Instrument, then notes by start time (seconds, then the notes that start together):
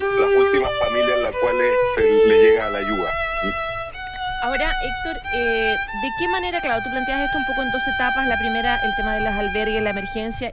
violin
0.00 G4
0.63 D5
1.33 B4
1.97 A4
2.60 E5
3.94 F#5
5.24 G5
5.87 A5
6.51 G5